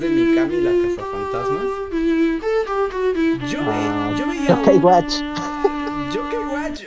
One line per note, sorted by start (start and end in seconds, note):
0.01 0.49 E4
0.49 0.97 F4
0.99 1.91 G4
1.91 2.40 E4
2.42 2.66 A4
2.66 2.90 G4
2.91 3.14 F#4
3.14 3.38 E4
3.40 4.36 D4
4.36 4.84 C#4
4.87 6.77 D4